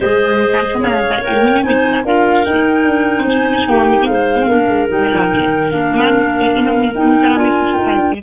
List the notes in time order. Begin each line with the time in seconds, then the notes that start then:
0.00 G#3 G#4 C5 D#5
0.80 C#4 C#5 F5
1.21 A#3 A#4 G5
1.63 C4 D#4 C5 G#5
2.04 D4 F4 A#4 F5
2.45 D#4 G5
2.84 D4
3.23 C4 C5 G#5
3.67 A#3 G4 G5
4.05 G#3 C5 F5
4.46 A#3 D4 A#4
4.67 G#3
4.88 G3 D#4 G5
5.12 F3
5.33 D#3
5.69 A#3 D4 F5
6.94 D#4 G5
7.33 D4 F4 G#5
7.73 D#4 G5
7.95 D4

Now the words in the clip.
استفاده می‌کنم چون من از نظر علمی نمی‌دونم اسمش چیه. اون چیزی که شما میگین اون ملاکه. من اینو می‌ذارم اسمشو تجزیه